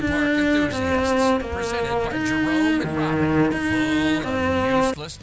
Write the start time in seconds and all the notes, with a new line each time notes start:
0.00 D4
0.71 C4
1.40 A#3
2.10 D#4
2.83 D#3
3.52 D#4
4.23 C4